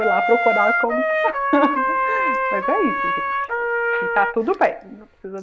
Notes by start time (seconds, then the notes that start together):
0.00 F5
0.89 D#5
1.32 C#5
1.75 C5
2.61 C#5
3.49 A#4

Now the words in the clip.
eu lá procurar como que tá. Mas é isso, gente. E tá tudo bem, não precisa